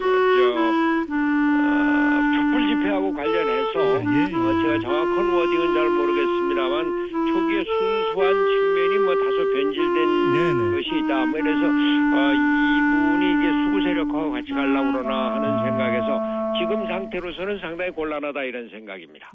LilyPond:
\new Staff \with { instrumentName = "clarinet" } { \time 4/4 \tempo 4 = 112 fis'4 e'4 d'2~ | d'2 a'4 g'8 d'8 | e'4 f'2.~ | f'4~ f'16 e'4 a'4 g'8.~ |
g'2~ g'16 f'4.~ f'16~ | f'16 dis'4 d'2~ d'8.~ | d'2. cis'4 | a1 | }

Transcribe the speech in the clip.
저 어, 촛불 집회하고 관련해서 예, 예, 어, 예. 제가 정확한 워딩은 잘 모르겠습니다만 초기에 순수한 측면이 뭐 다소 변질된 네 네. 것이 있다. 뭐 이래서 어, 이분이 이게 수구 세력하고 같이 가려고 그러나 하는 음. 생각에서 지금 상태로서는 상당히 곤란하다 이런 생각입니다.